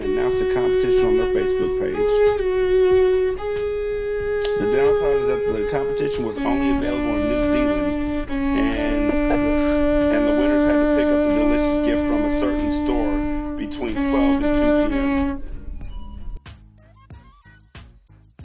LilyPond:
\new Staff \with { instrumentName = "viola" } { \time 4/4 \tempo 4 = 125 fis'1 | gis'4 fis'2 gis'4~ | gis'1~ | gis'4~ gis'16 cis'4 d'4.~ d'16~ |
d'4~ d'16 cis'4 d'4.~ d'16~ | d'1~ | d'1~ | d'4 cis'4 d'4 cis'4 | }